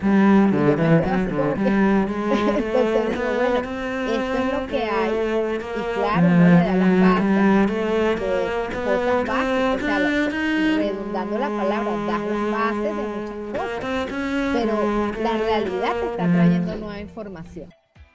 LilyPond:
\new Staff \with { instrumentName = "cello" } { \time 4/4 \tempo 4 = 115 g4 d8 e8 fis8 d8 g4 | gis4 a4 b4 c'4~ | c'4 a4.~ a16 ais4 f16~ | f8. fis4 g4 a4 ais16~ |
ais8. b4 c'4 d'4 dis'16~ | dis'8. gis2.~ gis16~ | gis2 ais8 c'8 cis'4 | gis4 a4 ais4 f4 | }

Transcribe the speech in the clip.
¿no? Y yo me quedo así como que, entonces digo, bueno, esto es lo que hay y claro, uno le da las bases de cosas básicas, o sea, lo- redundando la palabra, das las bases de muchas cosas, pero la realidad te está trayendo nueva información.